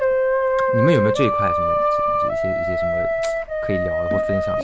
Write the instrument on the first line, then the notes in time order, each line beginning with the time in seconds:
flute
0.00 C5
1.14 D5
2.29 E5
3.47 D#5